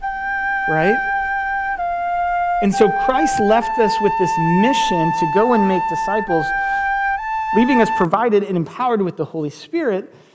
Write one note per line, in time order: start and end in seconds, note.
0.00 1.77 G5
1.77 2.66 F5
2.71 3.59 G5
3.59 6.28 A5
6.28 7.17 G5
7.17 8.05 A5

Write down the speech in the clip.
right? And so Christ left us with this mission to go and make disciples, leaving us provided and empowered with the Holy Spirit,